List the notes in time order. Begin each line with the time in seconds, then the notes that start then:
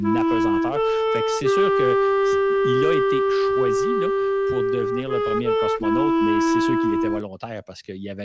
0.00 E4
0.71 A4
1.42 G4
5.06 G#4
5.42 A4
5.80 E4